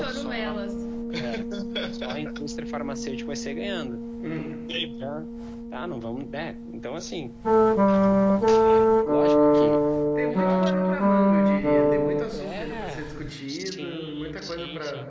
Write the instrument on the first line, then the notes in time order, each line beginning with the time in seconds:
bassoon
0.00 A#3
7.44 A3
7.75 G3
8.40 A3
9.05 D3
10.34 F#3
10.98 G3
11.61 D3